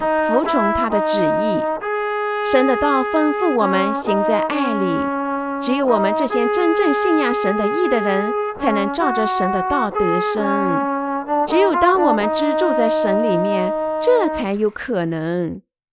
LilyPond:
\new Staff \with { instrumentName = "trombone" } { \time 4/4 \tempo 4 = 133 dis'4 e'4 dis'2 | gis'1 | cis'4 dis'4 cis'2~ | cis'4 dis'4 gis'2~ |
gis'2. cis'4 | fis'2 gis'4 cis'4~ | cis'4 d'8 dis'8 f'8 d'8 dis'4~ | dis'1 | }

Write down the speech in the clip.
服从他的旨意。神的道吩咐我们行在爱里，只有我们这些真正信仰神的义的人，才能照着神的道得生。只有当我们居住在神里面，这才有可能。